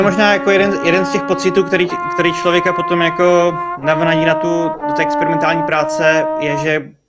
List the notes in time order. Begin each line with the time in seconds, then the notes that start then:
0.00 C#4
1.89 F4
3.83 D#4
4.80 D4
5.72 D#4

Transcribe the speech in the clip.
možná jako jeden, jeden z těch pocitů, který, který člověka potom jako navnadí na tu, do té experimentální práce, je, že